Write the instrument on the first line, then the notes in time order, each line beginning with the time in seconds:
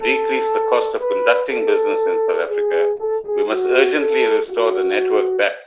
horn
0.00 A4
0.98 B4
1.49 A4
2.47 G#4
2.99 A4
3.24 G#4
3.49 F#4
3.96 A4
4.48 F#4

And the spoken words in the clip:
decrease the cost of conducting business in South Africa, we must urgently restore the network back